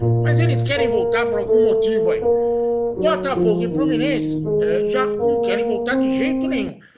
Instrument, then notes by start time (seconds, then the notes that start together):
tuba
0.00 A#2
0.76 A#3
1.46 A3
2.21 A#3
2.97 F#3
3.35 F3
3.69 D#3
4.44 G#3
5.19 A#3
5.91 C4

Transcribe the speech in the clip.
mas eles querem voltar por algum motivo aí. Botafogo e Fluminense é, já não querem voltar de jeito nenhum.